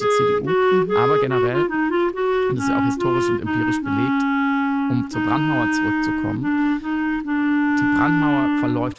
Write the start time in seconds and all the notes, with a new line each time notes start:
0.00 G#4
0.44 F#4
0.86 G#4
1.27 F#4
1.51 F4
1.68 D#4
1.90 F4
2.13 F#4
2.55 C#4
2.97 F4
3.43 D#4
3.81 C#4
5.10 D#4
6.39 D4
6.79 D#4
7.24 D4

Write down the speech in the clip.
die CDU, mhm. aber generell, und das ist ja auch historisch und empirisch belegt, um zur Brandmauer zurückzukommen, die Brandmauer verläuft